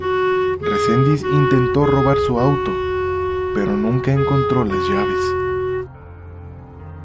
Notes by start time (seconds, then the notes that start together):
0.00 F#4
0.59 G#4
1.20 F#4
1.78 G#4
2.33 F#4
4.13 G#4
4.66 F#4